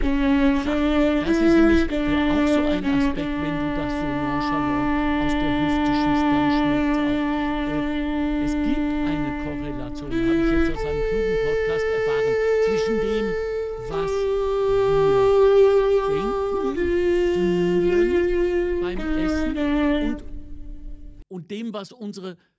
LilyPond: \new Staff \with { instrumentName = "viola" } { \time 4/4 \tempo 4 = 95 cis'4 d'4 e'4 d'4~ | d'8 cis'8 d'2.~ | d'1~ | d'1 |
e'4 a'2.~ | a'2 g'2~ | g'2~ g'8 f'4.~ | f'2 dis'4 d'4 | }